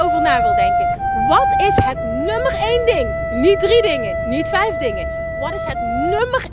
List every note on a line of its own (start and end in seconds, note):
0.00 0.95 F5
0.97 1.93 G5
1.94 5.73 E5
5.73 6.19 F5